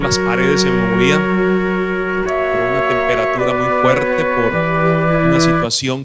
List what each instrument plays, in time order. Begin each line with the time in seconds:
0.00 cello F#3, viola F#4, trumpet A#4, flute C#5
2.25 cello A#3, trumpet C#5, flute E5
3.37 cello B3, trumpet B4, flute D5
3.95 flute C#5
4.51 cello E3, viola G4, flute D5
5.09 viola E4